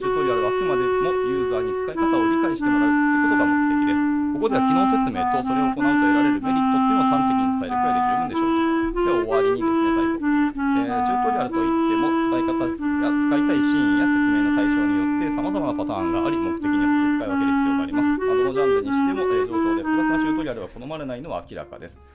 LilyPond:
\new Staff \with { instrumentName = "clarinet" } { \time 4/4 \tempo 4 = 94 fis'2. e'4 | d'2. c'4 | b8 c'8 d'4 c'2 | b4 e'4 f'8 g'8 e'4 |
d'8 cis'8 b4 e'2 | d'1~ | d'4 e'4 d'4 cis'4 | d'8 fis'8 g'8 cis'8 fis'8 e'8 dis'4 | }